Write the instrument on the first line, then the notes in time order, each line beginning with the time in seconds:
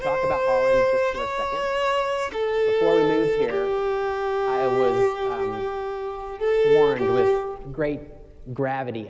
violin
0.00 C5
1.14 C#5
2.32 A4
3.50 G4
6.38 A4
6.98 G4